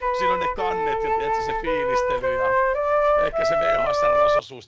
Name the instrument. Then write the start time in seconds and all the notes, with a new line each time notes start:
flute
0.00 B4
0.57 A4
1.64 B4
2.22 C5
2.74 D5
3.32 E5
3.85 D5